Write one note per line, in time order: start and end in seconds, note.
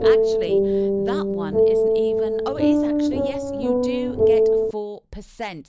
0.00 0.47 A3
0.47 1.52 G3
1.52 2.57 A3
2.59 3.11 D4
3.14 3.62 C#4
3.62 4.15 B3
4.18 4.70 A3